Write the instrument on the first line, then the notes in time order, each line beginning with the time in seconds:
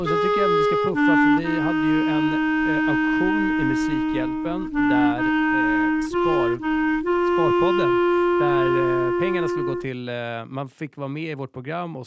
clarinet
0.04 G#4
0.93 D4
1.41 D#4
4.71 D4
5.14 D#4
6.09 F4
6.59 D#4
7.02 F4